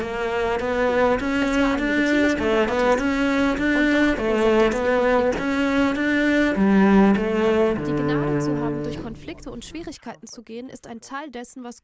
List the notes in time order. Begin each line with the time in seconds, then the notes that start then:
0.00 A#3
0.59 B3
1.19 C#4
1.78 D4
2.39 A3
2.68 B3
2.98 C#4
3.58 D4
4.17 A3
4.72 B3
5.38 C#4
5.95 D4
6.55 G3
7.16 A3
7.76 D3